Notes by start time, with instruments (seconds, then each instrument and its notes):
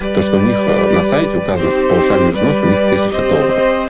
0.00 cello G3, viola G4, violin B4 D5
1.54 cello C4, viola D#4, violin G4 C5
2.33 cello G3, viola G4, violin B4 D5
3.11 cello C4, violin C5 D#5